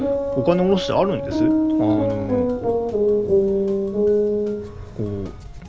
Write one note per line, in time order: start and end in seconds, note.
0.00 1.30 C#4
1.30 1.96 D#4
1.97 2.28 C#4
2.28 2.61 B3
2.63 2.91 A#3
2.91 3.24 G#3
3.28 3.93 G3
3.93 4.58 G#3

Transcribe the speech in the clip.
お金下ろしてあるんです？あのこう